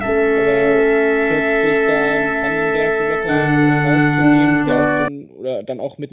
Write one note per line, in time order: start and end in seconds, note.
0.00 3.29 A3
0.00 3.26 C#4
0.00 4.66 A4
0.00 3.26 E5
3.26 4.20 D3
3.26 5.08 D4
3.26 4.66 F#5
4.20 4.65 D4
4.65 5.08 B3
4.65 5.08 F#4
4.65 5.08 D5